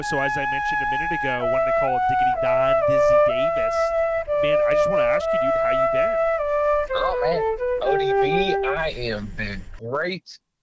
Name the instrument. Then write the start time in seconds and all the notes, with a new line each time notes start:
flute
0.00 G#5
1.40 E5
1.87 F#5
2.35 E5
2.81 D5
3.29 E5
4.26 D5
5.19 E5
6.38 D5
6.88 C5
7.10 B4
7.33 A4
7.57 B4
7.84 G4